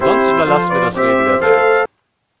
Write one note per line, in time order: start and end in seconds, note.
0.00 0.46 C4
0.00 0.45 E4
0.00 0.45 G4
0.00 0.68 C5
0.45 0.92 F3
0.45 0.92 F4
0.45 0.68 A4
0.68 0.92 B4
0.68 0.92 D5
0.94 1.40 C4
0.94 1.41 G4
0.94 1.86 C5
0.94 1.41 E5
1.40 1.86 A3
1.40 1.86 A4
1.40 1.86 F5